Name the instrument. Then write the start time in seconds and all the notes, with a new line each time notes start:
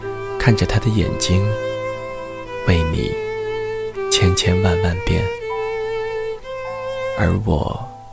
violin
0.00 G4
0.98 C5
2.45 B4
2.95 A4
3.94 G4
4.41 A4
4.91 A#4
5.40 A4
6.43 C5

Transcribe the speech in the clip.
看着他的眼睛，为你千千万万遍，而我